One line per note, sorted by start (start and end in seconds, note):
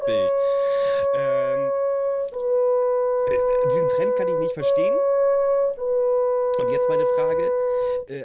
0.00 2.31 C#5
2.32 4.58 B4
4.58 5.74 C#5
5.77 8.08 B4